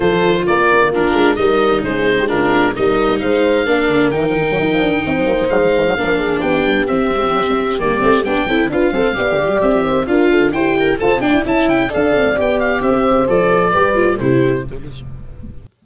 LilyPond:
<<
  \new Staff \with { instrumentName = "oboe" } { \time 4/4 \tempo 4 = 131 c''4 d''4 ais'4 dis''4 | c''4 ais'4 dis''4 f''4~ | f''4 g''2. | f''2 g''4 e''4~ |
e''4 d''4 g''4 f''4~ | f''4 e''4 f''4 g''4 | a''8 g''8 a''8 g''8 f''4 g''8 f''8 | e''4 d''2 c''4 | }
  \new Staff \with { instrumentName = "horn" } { \time 4/4 a'4 ais'4 f'4 ais'4 | gis'8. g'16 f'4 ais'4 c''4 | ais'2. c''4~ | c''4 ais'8 gis'8 g'2~ |
g'2~ g'8 a'8 b'8 c''8 | d''4. c''8 ais'8 a'8 g'4 | c''8 d''8 e''4 d''2 | c''2 b'4 g'4 | }
  \new Staff \with { instrumentName = "viola" } { \time 4/4 f'2 d'4 dis'4~ | dis'4 d'4 dis'2 | d'4 dis'2.~ | dis'4 d'2 c'4~ |
c'4 ais8 c'8 d'8 e'8 f'8 a'8 | g'2 f'4 c''8 ais'8 | a'8 d'8 e'4 a'4 g'4~ | g'4 a'4 g'8 f'8 e'4 | }
  \new Staff \with { instrumentName = "tuba" } { \time 4/4 f4 ais4. gis8 g4 | gis2 g4 gis4 | ais4 dis4 dis'8 d'8 c'8 ais8 | gis4 ais4 b4 c'4~ |
c'4 g8 a8 b8 c'8 d'8 c'8 | b8 g8 c'4 d'4 e'4 | f'8 d'16 e'16 cis'4 d'8 c'8 b4 | c'4 f4 g4 c4 | }
>>